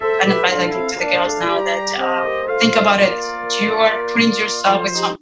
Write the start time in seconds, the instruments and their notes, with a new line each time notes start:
0.00 tuba A3, trombone A4, horn C5, trumpet E5
0.24 trombone G4, horn B4
0.47 tuba D4, trombone F4, horn A4, trumpet F5
0.70 tuba C4, trombone E4
0.96 tuba A#3, trombone D4
1.02 horn D5
1.24 tuba A3
1.47 tuba G3, trombone G4, trumpet A#5
1.96 tuba C4, horn C5, trumpet D#5
2.23 tuba A#3
2.45 tuba A3, trombone F4, trumpet F5
2.94 tuba A#3, horn A#4, trumpet D5
4.64 tuba F3, horn A4, trumpet C5
4.93 trombone D#4, horn G4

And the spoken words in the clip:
An advice I give to the girls now that uh, think about it. You are putting yourself with some.